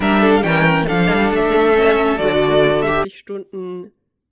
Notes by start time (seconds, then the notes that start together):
0.00 G3 D4 A#4 E5
0.20 A4
0.35 F5
0.42 E3 C#4 A#4 G5
0.86 F3 D4 A4 F5
1.11 G3
1.31 A3 E5
1.74 C#4
2.17 D3 F#4 D5
2.82 G4 E5